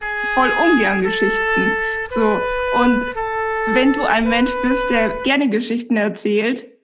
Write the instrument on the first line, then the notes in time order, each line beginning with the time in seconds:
oboe
0.00 G#4
1.03 A4
2.11 B4
3.15 A4
4.24 B4